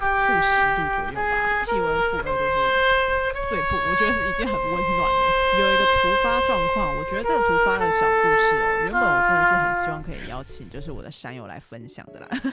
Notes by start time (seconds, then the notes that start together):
0.00 G4
1.14 G#4
1.67 A#4
2.25 C5
3.34 C#5
4.45 C5
7.23 A#4
7.79 A4
8.91 F4